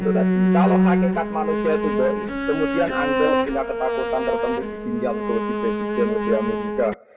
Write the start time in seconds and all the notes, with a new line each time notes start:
0.00 F#3
1.13 G#3
2.28 C#4
2.89 C4
3.48 A#3
4.62 G#3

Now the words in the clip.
itu tadi. Kalau hakikat manusia itu doif, kemudian anda punya ketakutan tertentu di dunia di presiden, di Amerika,